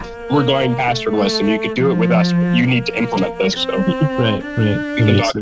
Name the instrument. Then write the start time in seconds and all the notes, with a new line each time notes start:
cello
0.00 A#3
0.88 A3
1.79 F3
2.64 A#3
3.55 C4
4.41 D4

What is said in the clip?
we're going passwordless and you could do it with us, but you need to implement this. So right, right. We can talk sense.